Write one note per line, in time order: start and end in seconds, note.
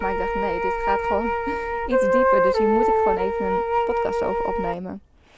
0.00 1.89 A#4
1.91 2.53 C5
2.53 3.16 A4
3.16 4.74 A#4